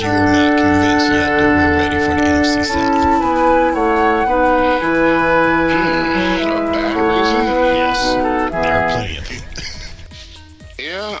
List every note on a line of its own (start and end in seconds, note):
0.00 1.07 D4
0.00 2.67 D4
0.00 3.19 A4
0.00 2.66 F#5
1.07 2.13 D3
2.15 2.67 D4
2.67 3.20 C#4
2.67 4.26 E4
2.67 3.20 A5
3.19 3.74 B3
3.19 3.72 B4
3.19 3.74 G#5
3.74 4.25 A3
3.74 4.27 C#5
3.74 4.78 F#5
4.25 4.78 B3
4.25 4.79 D#4
4.25 6.89 B4
4.78 6.13 E3
4.78 7.97 E4
4.78 6.37 G#5
6.13 6.40 F#3
6.37 6.93 G#3
6.37 6.90 E5
6.89 7.46 A3
6.89 7.42 C#5
6.89 8.48 F#5
7.46 7.98 B3
7.46 8.23 B4
7.97 8.51 B2
7.97 8.51 D#4
8.23 8.49 A4
8.48 9.04 E3
8.48 9.06 B3
8.48 9.05 G#4
8.48 9.01 E5